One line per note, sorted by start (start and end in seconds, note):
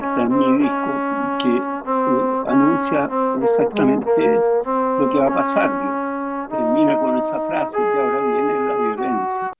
0.00 0.29 C#4
0.29 0.60 C4
0.61 1.84 C#4
1.84 2.46 C4
2.48 3.08 C#4
3.08 3.39 C4
3.39 3.70 A#3
3.71 4.02 G#3
4.02 4.64 A#3
4.64 5.25 C4
5.27 6.49 C#4
6.49 7.73 D#4
7.73 8.97 G#4
8.97 9.53 F#4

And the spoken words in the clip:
está en mi disco y que eh, anuncia exactamente lo que va a pasar, Termina con esa frase y ahora viene la violencia,